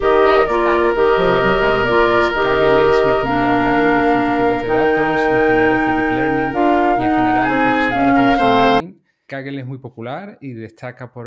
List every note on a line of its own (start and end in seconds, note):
0.00 0.47 D#3
0.00 0.46 G4
0.00 7.41 A#4
0.00 0.46 D#5
0.46 0.94 A#3
0.46 0.95 F4
0.46 0.93 D5
0.95 1.17 D#3
0.95 1.87 G4
0.95 1.84 D#5
1.17 1.40 F3
1.43 1.61 F#3
1.61 1.82 G#3
1.82 2.29 A#3
1.82 2.34 F4
1.82 2.31 D5
2.32 3.23 D#3
2.32 3.26 G4
2.32 3.24 D#5
3.23 4.62 A#3
3.23 4.66 D4
3.23 4.64 F5
4.66 6.52 D#3
4.66 6.52 D#4
4.66 6.53 G5
6.52 6.97 D4
6.52 6.98 F4
6.52 6.99 F5
6.97 7.43 D#4
6.97 7.91 D#4
6.97 7.44 F#5
7.41 8.11 G#4
7.41 7.90 G#5
7.48 7.93 C4
7.90 8.36 C#4
7.90 8.38 C#4
7.90 8.80 F5
8.15 8.37 A#4
8.36 8.80 A3
8.36 8.80 C4
8.36 8.80 C5